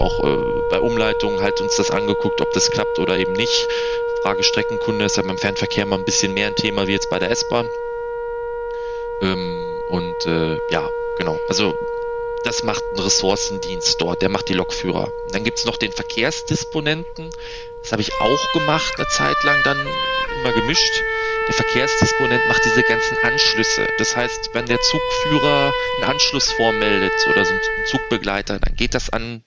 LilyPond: \new Staff \with { instrumentName = "oboe" } { \time 4/4 \tempo 4 = 68 ais'1~ | ais'1~ | ais'1~ | ais'1~ |
ais'1~ | ais'8 c''4 d''4 c''8 ais'8 a'8~ | a'1 | b'2 a'2 | }